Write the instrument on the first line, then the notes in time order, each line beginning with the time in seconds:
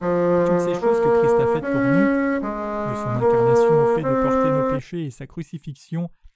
bassoon
0.00 F3
0.80 A#3
1.61 C#4
2.42 G#3
3.19 A#3
4.02 C4